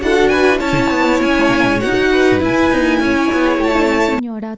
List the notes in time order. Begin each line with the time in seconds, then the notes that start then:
0.00 D4 F#4 A4 F#5
0.28 B4 G#5
0.59 C#4 E4 C#5 A5
0.90 B3
1.22 C#4 G#5
1.80 D#4 F#4 F#5
2.11 B4
2.39 E4 G#5
2.70 D#4
3.00 C#4 C#5
3.32 B3
3.58 A3 A5